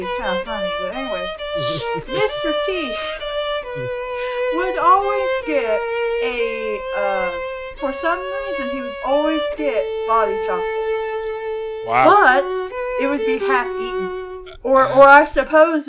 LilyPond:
\new Staff \with { instrumentName = "violin" } { \time 4/4 \tempo 4 = 132 b'8 c''8 d''4 dis''4 d''4 | ais'8 c''8 d''4 dis''4 d''4 | b'2. c''4 | ais'2 c''2~ |
c''4 cis''2. | d''4 a'2.~ | a'2~ a'8 g'8 fis'4 | b'4 a'8 g'8 fis'2 | }